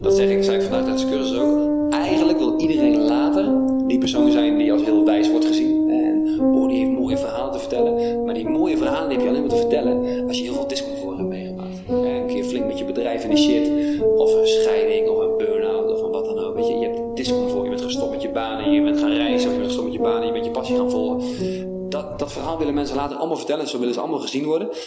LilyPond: \new Staff \with { instrumentName = "tuba" } { \time 4/4 \tempo 4 = 87 g4 c'4 d'4 dis'4 | d'4 c'4 d'4 dis'4~ | dis'4~ dis'16 c'4 cis'4 ais8.~ | ais16 dis'8 cis'8 b8 ais8 b4 cis'8.~ |
cis'16 fis4 b4 cis'4 d'8.~ | d'16 a2.~ a8. | ais4 b4 cis'4 d'4 | b4 ais4 b4 fis4 | }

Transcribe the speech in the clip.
Dat zeg ik, zei ik vandaag tijdens de cursus ook. Eigenlijk wil iedereen later die persoon zijn die als heel wijs wordt gezien. En oh, die heeft mooie verhalen te vertellen. Maar die mooie verhalen heb je alleen maar te vertellen als je heel veel discomfort hebt meegemaakt. Een keer flink met je bedrijf in de shit. Of een scheiding, of een burn-out, of een wat dan ook. Weet je, je hebt discomfort, je bent gestopt met je baan en je bent gaan reizen, of je bent gestopt met je baan en je bent je passie gaan volgen. Dat, dat verhaal willen mensen later allemaal vertellen, zo willen ze allemaal gezien worden.